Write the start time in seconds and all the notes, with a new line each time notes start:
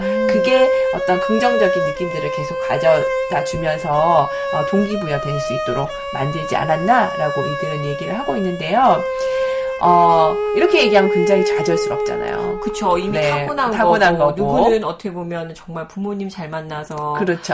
0.00 C5
0.97 C#5
1.95 C5
3.93 C#5
4.90 D#5
5.88 C#5
8.85 C5
9.82 G#4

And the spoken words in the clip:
음. 그게 어떤 긍정적인 느낌들을 계속 가져다 주면서 어, 동기부여 될 수 있도록 만들지 않았나라고 이들은 얘기를 하고 있는데요. 어, 이렇게 얘기하면 굉장히 좌절스럽잖아요. 그쵸. 이미 네, 타고난, 타고난 거고, 거고. 누구는 어떻게 보면 정말 부모님 잘 만나서 그렇죠.